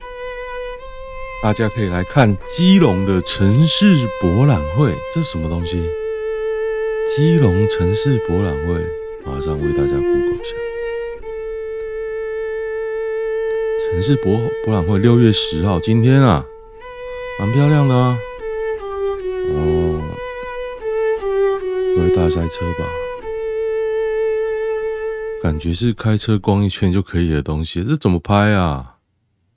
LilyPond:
\new Staff \with { instrumentName = "viola" } { \time 4/4 \tempo 4 = 75 b'4 c''2 b'4 | c''2. a'4~ | a'2.~ a'8 g'8 | f'4 ais'4 a'2~ |
a'1~ | a'4 b'2 a'8 g'8 | fis'4 b'4 a'8 g'8 fis'4 | b'4 a'2. | }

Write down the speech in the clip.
大家可以来看基隆的城市博览会，这什么东西？基隆城市博览会，马上为大家 Google 一下。城市博博览会六月十号，今天啊，蛮漂亮的啊。哦，因为大塞车吧？感觉是开车逛一圈就可以的东西，这怎么拍啊？